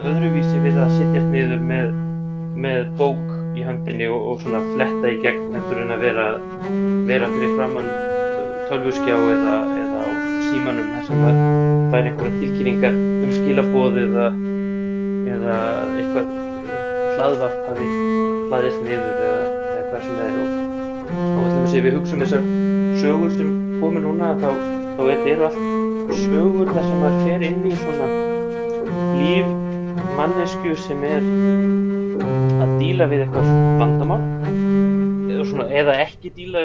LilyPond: \new Staff \with { instrumentName = "double bass" } { \time 4/4 \tempo 4 = 54 e1 | a4 fis4 g8 a8 b4 | cis'4 d'4 d4 g4~ | g2 c'4 b4 |
a4 b4 c'4 f4 | g2 c'8 ais8 a8 g8 | f4 ais4 f4 fis4 | g4 c4 d4 g4 | }